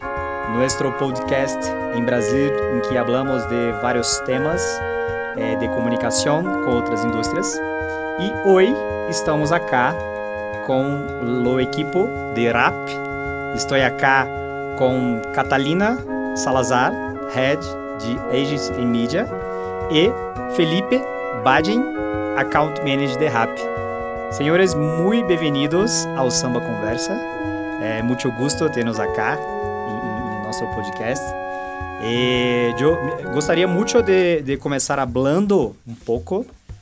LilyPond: <<
  \new Staff \with { instrumentName = "trumpet" } { \time 4/4 \tempo 4 = 56 cis''4 dis''2 f''4 | g''4 gis''4 f''4 g''4 | gis''2 f''2~ | f''2. gis''4 |
e''2. dis''8 e''8 | fis''4 e''2 dis''4 | gis''2. a''4~ | a''4 gis''2 fis''4 | }
  \new Staff \with { instrumentName = "horn" } { \time 4/4 gis'4. ais'8 c''4 cis''4~ | cis''4 c''4 ais'2 | c''2 gis'2~ | gis'1~ |
gis'4 fis'4 ais'4 b'4~ | b'8 c''8 cis''2 b'4~ | b'2 cis''2~ | cis''2~ cis''8 b'8 ais'4 | }
  \new Staff \with { instrumentName = "trombone" } { \time 4/4 f'4 dis'4 gis'2 | ais'4 dis'4 f'4 dis'4~ | dis'2 cis'2~ | cis'2. dis'4 |
cis'2 fis'2~ | fis'8 gis'4. fis'2 | e'2. fis'4~ | fis'2 f'4 cis'4 | }
  \new Staff \with { instrumentName = "tuba" } { \time 4/4 cis'4 c'4 gis4 cis'4 | ais4 c'4 d'4 dis'4 | gis2 cis2~ | cis2 cis'4 c'4 |
cis'4 ais4 fis4 b8 cis'8 | dis'4 cis'8 b8 ais4 b4 | e4 e'8 dis'8 cis'8 b8 a8 gis8 | fis4 cis'4 cis4 fis4 | }
>>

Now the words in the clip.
nosso podcast em Brasil, em que falamos de vários temas eh, de comunicação com outras indústrias. E hoje estamos acá com o equipo de rap. Estou acá com Catalina Salazar, Head de Agency and Media, e Felipe Badin, Account Manager de Rap. Senhores, muito bem-vindos ao Samba Conversa. É muito gosto ter-nos acá em, nosso podcast. E eu gostaria muito de, de começar falando um pouco,